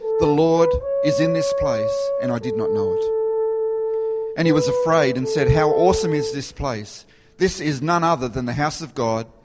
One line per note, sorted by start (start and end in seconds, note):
0.00 0.40 A4
0.40 0.80 B4
0.80 2.40 C#5
2.41 4.41 A4
4.41 5.21 B4
5.21 6.41 A4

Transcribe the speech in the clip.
the Lord is in this place, and I did not know it. And he was afraid and said, How awesome is this place! This is none other than the house of God,